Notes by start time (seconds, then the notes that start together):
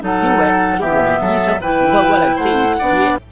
0.00 F#3 D#4 A4 F#5
0.80 E3 B3 G4 E5
1.20 F#3 A4
1.61 E3 E4 B4 G5
2.35 A3 C5 F#5
2.79 B3 D4 D5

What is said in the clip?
因为他说我们医生不会为了这一些